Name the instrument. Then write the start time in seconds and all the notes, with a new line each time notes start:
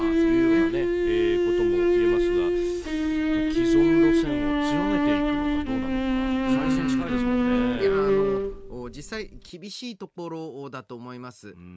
viola
0.00 E4
0.71 F4
2.85 D#4
3.55 E4
4.25 D4
5.65 C4
7.07 B3
7.79 G3